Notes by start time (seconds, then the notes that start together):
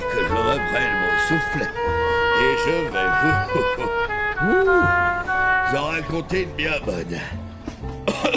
0.00 B4
0.29 A4
0.55 G#4
1.74 A#4
2.92 F#4
3.47 B4
3.79 A#4
4.08 G#4
4.35 F#4
4.65 F4
5.26 F#4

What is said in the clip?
que je reprenne mon souffle et je vais vous, vous en raconter une bien bonne.